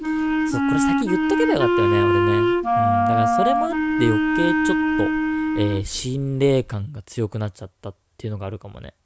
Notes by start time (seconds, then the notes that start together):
0.00 D#4
0.50 C#4
1.04 D#4
1.57 F4
2.63 A#3
3.69 D#4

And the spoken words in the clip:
そう、これ先言っとけばよかったよね、俺ね。うん、だからそれもあって余計ちょっと、えー心霊感が強くなっちゃったっていうのがあるかもね。